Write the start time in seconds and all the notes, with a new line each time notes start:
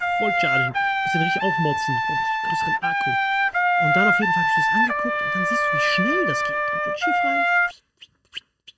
0.00 F5
0.73 G5
1.39 A5
2.82 G5
3.53 F5
4.21 A5
4.89 D5
7.01 F5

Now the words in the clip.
voll chargen. Ich muss den richtig aufmotzen. Ich brauche einen größeren Akku. Und dann auf jeden Fall habe ich das angeguckt und dann siehst du, wie schnell das geht. Kommt so ein Schiff rein.